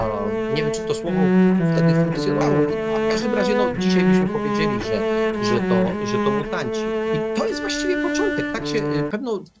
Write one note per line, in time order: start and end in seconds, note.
0.00 1.06 A3
1.07 1.58 F#3
1.58 2.12 E3
2.16 2.69 D3
2.69 3.21 A3
3.21 3.74 B3
3.76 4.26 F#3
4.26 4.80 G#3
4.83 5.34 A3
5.34 5.59 G#3
5.59 5.86 F#3
5.91 6.44 G#3
6.44 7.49 A3
7.49 8.56 D4
8.58 9.11 D3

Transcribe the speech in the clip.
Nie wiem, czy to słowo wtedy funkcjonowało, a w każdym razie no, dzisiaj byśmy powiedzieli, że, że, to, że to mutanci. I to jest właściwie początek. Tak się y, pewno